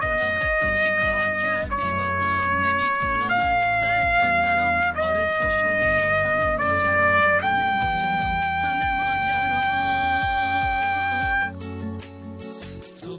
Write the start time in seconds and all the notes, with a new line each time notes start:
0.00 D#5
1.70 C#5
3.29 F5
4.94 D#5
6.58 D5
7.41 G5